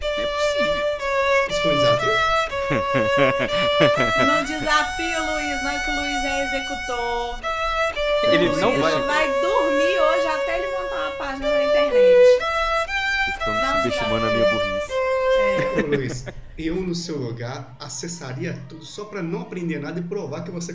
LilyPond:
\new Staff \with { instrumentName = "violin" } { \time 4/4 \tempo 4 = 121 d''2 cis''4 d''4 | e''4 cis''2 d''4 | e''4 fis''2.~ | fis''2. e''4 |
d''4 cis''2.~ | cis''2. d''4 | b'4 e''4 g''4 e''4 | d''2 c''2 | }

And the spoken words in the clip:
Não é possível. Isso foi um desafio? Não desafio Luiz, não, que o Luiz é executor. Ele o Luiz não vai. vai dormir hoje até ele montar uma página na internet. Vocês estão me Não subestimando a minha desafia. Ô, Luiz, eu no seu lugar acessaria tudo só pra não aprender nada e provar que você